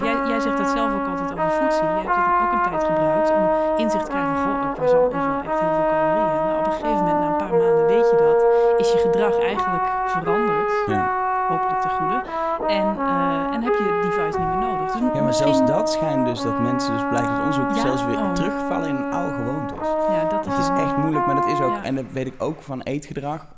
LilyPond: \new Staff \with { instrumentName = "trombone" } { \time 4/4 \tempo 4 = 88 cis'2 dis'4 f'4 | dis'2 cis'4 b8 cis'8 | dis'2 d'4 ais4~ | ais2 fis'4 gis'4 |
fis'2 e'8 dis'8 cis'4 | gis'4 fis'4 dis'2 | cis'1~ | cis'4 dis'4 cis'4 f'4 | }